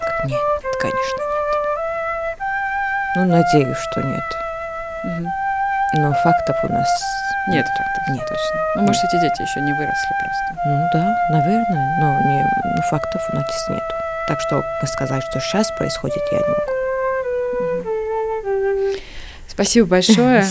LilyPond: \new Staff \with { instrumentName = "flute" } { \time 4/4 \tempo 4 = 101 e''8 d''8 c''4 d''4 e''4 | g''4. f''8 e''2~ | e''8. g''4. f''8 e''8 f''8 g''16~ | g''4.~ g''16 dis''4 f''4 g''16~ |
g''4.~ g''16 f''2 g''16~ | g''4~ g''16 f''8 e''2~ e''16~ | e''2. d''4 | c''4 b'4 a'4 g'4 | }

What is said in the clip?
так. нет, нет, конечно нет. Ну надеюсь, что нет. Угу. Но фактов у нас нет, фактов, нет, точно. Ну нет. может эти дети еще не выросли просто. Ну да, наверное, но не, ну фактов у нас нету. Так что сказать, что сейчас происходит, я не могу. Спасибо большое.